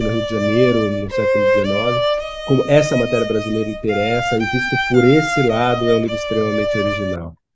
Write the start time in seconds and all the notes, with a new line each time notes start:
0.00 D5
1.11 C5
1.64 D5
2.19 D#5
3.88 F5
4.39 G5
4.94 F5
5.49 D#5
6.08 D5